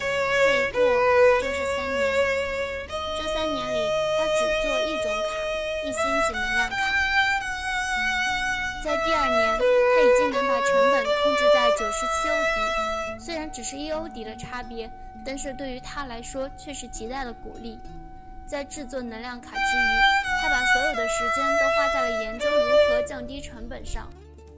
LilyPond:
\new Staff \with { instrumentName = "violin" } { \time 4/4 \tempo 4 = 83 cis''4 b'4 cis''2 | dis''1~ | dis''16 e''8 fis''8 g''4 fis''4.~ fis''16~ | fis''16 e''4 b'4 cis''4 d''8.~ |
d''16 e''2 fis''4.~ fis''16~ | fis''1~ | fis''2. g''4 | fis''4 e''2 d''4 | }